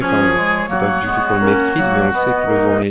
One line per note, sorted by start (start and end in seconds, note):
0.00 0.68 F3
0.00 0.33 C#4
0.00 0.69 G#4
0.00 2.11 C#5
0.35 0.68 G#3
0.68 1.04 F#3
0.68 1.03 A#3
0.68 2.81 F#4
1.03 1.40 G#3
1.03 1.38 B3
1.39 1.75 A#3
1.39 1.75 C#4
1.76 2.11 F#3
1.76 2.11 A#3
2.11 2.46 B3
2.11 2.45 B3
2.11 2.82 D#5
2.45 2.81 A#3
2.45 2.82 D#4